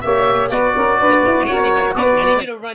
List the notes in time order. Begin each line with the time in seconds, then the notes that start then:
0.00 A#3 G4 C#5 E5
0.50 B3 F#4 B4 D5
0.75 C#4 A#4
0.99 D4 B4
1.25 E4
1.46 F#4 A#4 C#5
1.95 B3 B4 D5